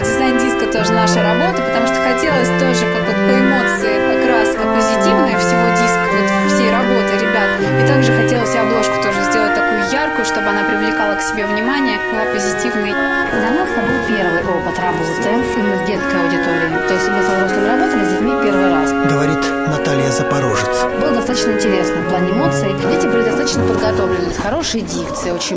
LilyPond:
<<
  \new Staff \with { instrumentName = "clarinet" } { \time 4/4 \tempo 4 = 79 c''4. d''8 e''4 d''4~ | d''4 c''4 e''4 f''4 | d''2 c''4 dis''4 | f''4 g''2 ais''4 |
gis''2. ais''4~ | ais''4 gis''4 fis''2 | f''2 cis''4 dis''8 cis''8 | b'4 cis''4 ais'4 fis'4 | }
  \new Staff \with { instrumentName = "trumpet" } { \time 4/4 g'4 a'8 b'8 c''2 | b'4 g'4 a'4 c''4~ | c''4 b'4 g'4 c''4~ | c''8 ais'2~ ais'8 dis''4~ |
dis''4 cis''2.~ | cis''4. b'8 ais'4 gis'4~ | gis'2 fis'2 | gis'2 fis'4 cis'4 | }
  \new Staff \with { instrumentName = "cello" } { \time 4/4 e'4 f'4 g'4 a'4 | g'8 f'8 e'4 c'4 a'4 | g'8 d'8 g'8 f'8 dis'4 g'4 | f'4 dis'2 fis'4~ |
fis'4 f'8 dis'8 f'4 fis'4~ | fis'4 f'4 fis'4 dis'4 | cis'2. b8 cis'8 | dis'4 cis'2 ais4 | }
  \new Staff \with { instrumentName = "double bass" } { \time 4/4 c'4 f4 c'4 f4 | g4 c'4 a8 g8 f4 | g2 c4 c'4 | d'4 dis'2. |
b8 gis8 cis'8 b8 ais8 gis8 fis8 gis8 | ais8 b8 cis'4 dis'4 c'4 | cis'2 ais4 b8 ais8 | gis8 fis8 f8 cis8 fis4 fis,4 | }
>>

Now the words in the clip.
дизайн диска тоже наша работа, потому что хотелось тоже, как вот по эмоции, краска позитивная всего диска, вот всей работы ребят. И также хотелось и обложку тоже сделать такую яркую, чтобы она привлекала к себе внимание, была позитивной. Для нас это был первый опыт работы именно с детской аудиторией. То есть мы со взрослыми работали, с детьми первый раз. Говорит Наталья Запорожец. Было достаточно интересно в плане эмоций. Дети были достаточно подготовлены, с хорошей дикцией очень